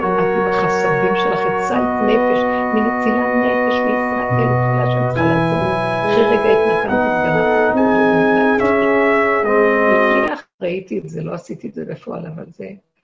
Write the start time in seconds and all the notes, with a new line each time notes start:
0.00 F#3 F#4 A#4 C#5
1.71 B3 B4 D#5
4.29 B2
5.15 E3 E4 G#5
5.59 F#3
6.02 G#3
6.43 A3
6.87 B3 D#4 F#5
7.31 A4
7.73 C4 G#4 G#5
8.58 C#4 E5
9.42 G#3 C4 D#5
9.87 F#4